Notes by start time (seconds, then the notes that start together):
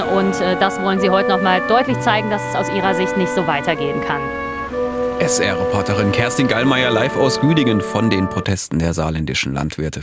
0.00 A#3 C#4 F#4 F#5
0.95 B3 D5
1.41 C#4
1.88 B2 D4 B4
2.82 B3
3.74 A#3 C#4 C#5
4.69 B3 D5
6.56 F#3 A3 A4